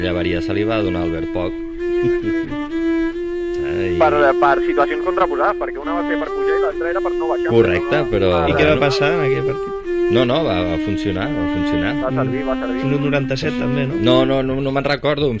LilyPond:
\new Staff \with { instrumentName = "viola" } { \time 4/4 \tempo 4 = 134 e'1 | f'4 e'8 d'8 e'4 f'4~ | f'1~ | f'4 d'4 g'4 f'4~ |
f'2. g'4~ | g'2 f'4 dis'4~ | dis'4 d'2 c'4~ | c'2 b4 e'4 | }